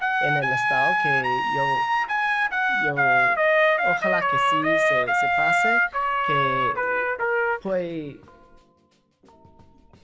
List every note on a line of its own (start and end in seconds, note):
0.00 0.41 F#5
0.41 1.23 G#5
1.23 2.07 A#5
2.08 2.50 G#5
2.50 2.93 F#5
2.96 3.36 F5
3.36 3.78 D#5
3.78 3.99 F5
4.01 4.21 D#5
4.21 4.63 C#5
4.63 5.05 D#5
5.06 5.91 F5
5.93 6.75 C#5
6.75 7.18 B4
7.19 7.61 A#4